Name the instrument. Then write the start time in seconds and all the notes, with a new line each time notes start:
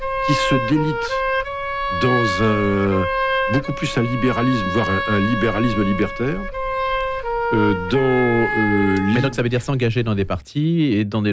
oboe
0.00 C5
0.75 A#4
1.08 C5
1.44 C#5
2.90 C5
3.63 C#5
6.52 C5
7.23 A#4
7.93 G#4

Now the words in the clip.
qui se délite dans un beaucoup plus un libéralisme, voire un libéralisme libertaire, euh, dans euh, Mais donc ça veut dire s'engager dans des partis et dans des